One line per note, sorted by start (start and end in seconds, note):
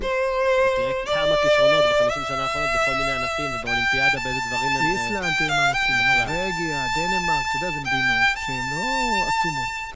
0.02 1.06 C5
1.06 2.08 D5
2.08 3.65 E5
3.65 4.16 G5
4.16 5.20 A5
5.22 5.48 G5
5.48 5.72 F5
5.72 6.25 G5
6.27 7.84 A5
7.84 8.35 G5
8.35 9.92 A5